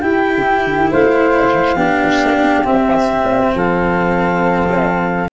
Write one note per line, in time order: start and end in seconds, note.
0.00 1.76 E4
0.00 0.90 E4
0.00 0.91 G4
0.00 0.88 G5
0.91 1.75 A3
0.91 1.76 C5
0.91 2.65 F5
1.75 2.63 B3
1.75 2.64 D4
1.75 3.52 G4
2.64 5.28 C4
2.64 3.53 C4
2.64 3.53 E5
3.54 5.28 F3
3.54 5.28 A4
3.54 5.28 F5